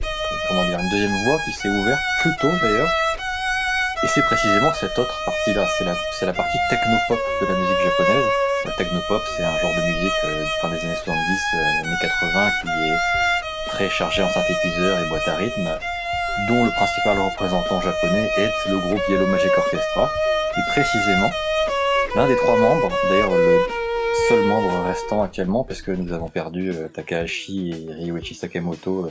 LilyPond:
\new Staff \with { instrumentName = "violin" } { \time 4/4 \tempo 4 = 76 dis''4 gis''4 fis''4 e''4 | fis''4 e''4 dis''2 | f''4 cis''2 dis''4~ | dis''2 gis''4 fis''4 |
f''4 dis''2. | f''2 dis''2 | cis''4 dis''4 f''4 dis''8 cis''8 | b'4 cis''8 b'8 ais'2 | }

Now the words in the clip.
comment dire, une deuxième voie qui s'est ouverte plus tôt d'ailleurs. Et c'est précisément cette autre partie-là. C'est la, c'est la partie technopop de la musique japonaise. Le technopop, c'est un genre de musique euh, fin des années 70, euh, années 80 qui est très chargé en synthétiseurs et boîte à rythme dont le principal représentant japonais est le groupe Yellow Magic Orchestra. Et précisément, l'un des trois membres, d'ailleurs le seul membre restant actuellement, parce que nous avons perdu euh, Takahashi et Ryuichi Sakamoto euh,